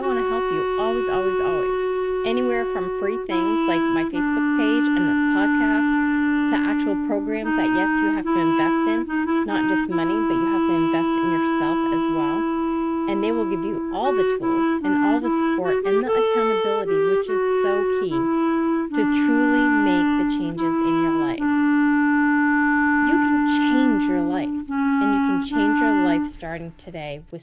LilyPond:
\new Staff \with { instrumentName = "clarinet" } { \time 4/4 \tempo 4 = 73 fis'1 | e'4 d'2.~ | d'4 dis'4 e'4 dis'16 e'16 dis'8 | e'1~ |
e'4 fis'8 e'8 d'8 e'8 fis'16 g'16 a'8~ | a'8 g'8 fis'4 e'4 d'4~ | d'4 e'4 d'2~ | d'2 cis'4 d'4 | }